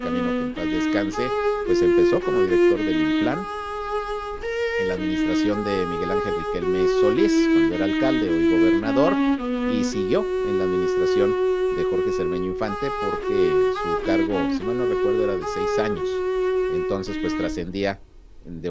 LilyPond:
\new Staff \with { instrumentName = "viola" } { \time 4/4 \tempo 4 = 109 b4 dis'4 gis'4 f'4 | fis'8 f'8 dis'4 gis'2 | ais'4 dis'4 gis'2 | fis'4 e'4 dis'4 e'4 |
cis'4 b4 fis'2~ | fis'2. gis'4 | fis'4 gis'8 e'8 cis'8 fis'4. | gis'4 fis'2 dis'4 | }